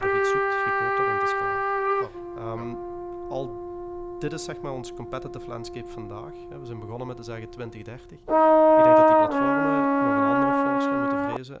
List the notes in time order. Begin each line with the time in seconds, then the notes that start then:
0.01 G4
2.07 F4
8.29 D#4
9.29 C#4